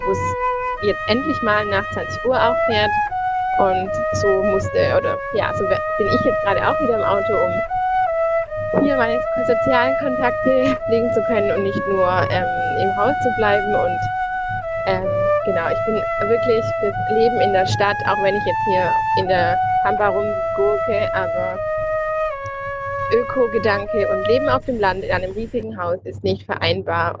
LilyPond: \new Staff \with { instrumentName = "flute" } { \time 4/4 \tempo 4 = 78 b'4 dis''2 e''8 gis''8 | fis''4 dis''4 cis''4 dis''4~ | dis''4 e''4 fis''8 e''8 dis''4 | e''4 dis''4 e''4 cis''4 |
fis''2. e''8 d''8 | e''2 fis''4 gis''4 | a''4 fis''4 e''2 | dis''4 cis''2 dis''4 | }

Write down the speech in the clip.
Bus jetzt endlich mal nach 20 Uhr auch fährt und so musste, oder ja, so bin ich jetzt gerade auch wieder im Auto, um hier meine sozialen Kontakte pflegen zu können und nicht nur ähm, im Haus zu bleiben. Und ähm, genau, ich bin wirklich fürs Leben in der Stadt, auch wenn ich jetzt hier in der Pampa rumgurke, aber Öko-Gedanke und Leben auf dem Land in einem riesigen Haus ist nicht vereinbar.